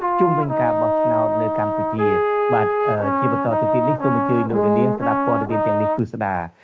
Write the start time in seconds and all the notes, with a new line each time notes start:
0.00 F4
0.48 D#4
1.98 G#4
3.01 C#4
3.49 D#4
3.99 C#4
4.51 G#3
4.99 C#4
5.50 D#4